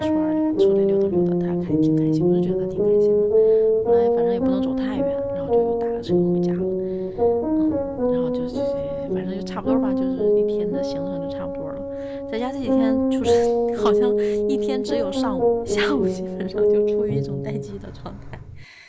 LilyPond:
\new Staff \with { instrumentName = "tuba" } { \time 4/4 \tempo 4 = 109 dis'4 g4 f4 dis4 | f8 fis8 gis4 a4 ais4 | c'4 cis'4 ais4 f4 | fis4 ais8 dis'8 cis'8 b4 cis'8~ |
cis'8 fis4 c'4 gis4 cis'8~ | cis'2. c'4 | ais4 gis2 cis'8 c'8 | ais8 gis8 fis4 gis4 cis4 | }